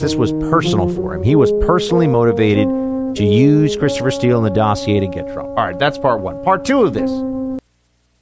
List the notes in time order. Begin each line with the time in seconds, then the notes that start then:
0.00 D#3
0.64 F3
0.96 F#3
1.27 G#3
1.89 A#3
2.53 C4
3.16 G#3
3.80 C#4
6.96 C4